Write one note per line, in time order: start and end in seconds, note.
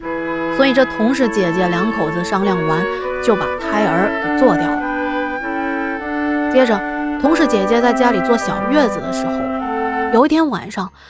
0.00 1.19 E3
0.00 2.37 E4
0.00 1.19 G#4
0.00 1.19 B4
1.19 2.39 A3
1.19 2.39 A4
1.19 2.99 C#5
2.39 2.99 A#3
2.39 3.58 F#4
2.39 3.01 C#5
2.99 3.61 B3
2.99 3.57 B4
2.99 3.59 D5
3.57 4.20 C#4
3.57 4.17 E4
3.57 4.77 A4
3.57 4.21 E5
4.19 5.39 D4
4.19 4.79 D4
4.19 4.81 F#5
4.79 5.39 B3
4.79 5.39 B4
4.79 5.98 G5
5.39 5.99 C#4
5.39 5.99 E4
5.39 7.21 A4
5.98 7.19 D4
5.98 7.80 D4
5.98 7.18 F#5
7.21 7.80 B3
7.21 9.59 G4
7.21 7.80 D5
7.80 8.40 C4
7.80 8.39 C4
7.80 8.40 E5
8.39 9.01 G3
8.39 8.99 B3
8.39 9.00 D5
9.00 10.18 C4
9.00 9.62 C4
9.00 9.59 E5
9.59 10.18 A3
9.59 10.18 A4
9.59 10.18 F#5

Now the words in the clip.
所以这同事姐姐两口子商量完，就把胎儿给做掉了。接着，同事姐姐在家里坐小月子的时候。有一天晚上，